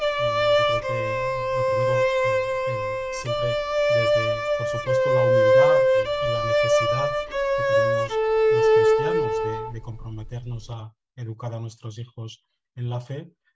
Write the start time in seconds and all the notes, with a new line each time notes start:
0.00 D5
0.81 C5
3.25 D5
4.86 C5
6.05 D5
7.31 C#5
8.08 A4